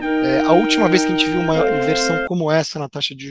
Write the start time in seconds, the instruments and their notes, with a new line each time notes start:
0.00 tuba D#4, viola D#4, clarinet A#4, trumpet G5
1.52 tuba A3, viola C4, clarinet C5, trumpet F5